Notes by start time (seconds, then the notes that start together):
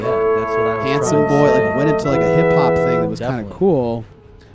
0.00 A3 E4 A4 C#5
1.03 F#3 A3 D#5
2.04 E3 B3 G#4 E5